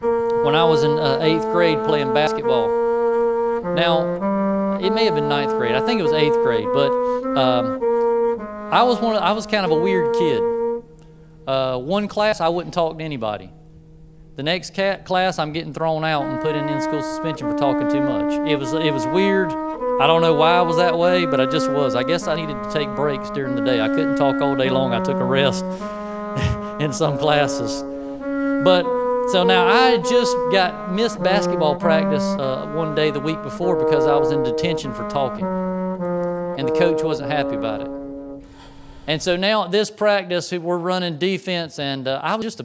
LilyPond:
\new Staff \with { instrumentName = "bassoon" } { \time 4/4 \tempo 4 = 50 ais4 a4 ais4 f8 g8 | a4 ais8 b8 c'8 ais8 gis4 | ais4 dis2.~ | dis4. dis'4 d'4 dis'8~ |
dis'8 b4 c'4 gis4 cis'8~ | cis'8 fis4 gis4 cis4 cis'8 | b8 ais8 b8 gis8 f8 g8 gis4 | dis4 gis8 fis8 f8 dis8 cis4 | }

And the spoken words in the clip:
when I was in uh, eighth grade playing basketball, now it may have been ninth grade. I think it was eighth grade, but um, I was one. Of, I was kind of a weird kid. Uh, one class I wouldn't talk to anybody. The next class I'm getting thrown out and put in in-school suspension for talking too much. It was it was weird. I don't know why I was that way, but I just was. I guess I needed to take breaks during the day. I couldn't talk all day long. I took a rest in some classes. But so now I just got missed basketball practice uh, one day the week before because I was in detention for talking. And the coach wasn't happy about it. And so now at this practice, we're running defense, and uh, I was just a